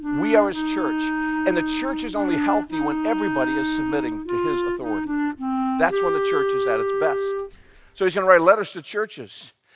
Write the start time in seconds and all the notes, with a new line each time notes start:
0.00 D4
0.51 D#4
2.11 D4
2.69 D#4
4.25 F4
4.79 D#4
5.06 D4
5.38 C4
5.89 G4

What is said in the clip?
We are his church. And the church is only healthy when everybody is submitting to his authority. That's when the church is at its best. So he's going to write letters to churches